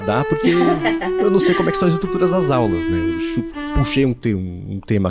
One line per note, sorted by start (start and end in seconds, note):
0.00 0.50 A4
0.53 0.78 G4
0.79 1.01 E4
1.01 1.51 F#4
1.51 2.02 G4
2.05 2.51 F#4
2.51 3.52 E4
3.54 4.04 D4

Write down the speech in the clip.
dar, porque eu não sei como é são as estruturas das aulas, né? Eu puxei um, um, um tema